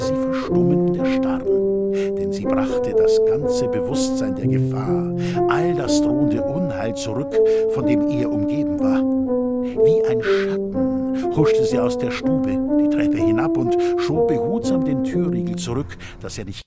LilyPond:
\new Staff \with { instrumentName = "tuba" } { \time 4/4 \tempo 4 = 123 c'4 f4 c'4 g4~ | g4 c'8 b8 a4 b4 | c'4 c4 f4 f'4 | d'4 cis'2 a4 |
d'2 c'4 b4 | a4 g4 c'4 f'16 a8. | b4 c'4 d'4 e'4 | f'4 ais4 c'4 f4 | }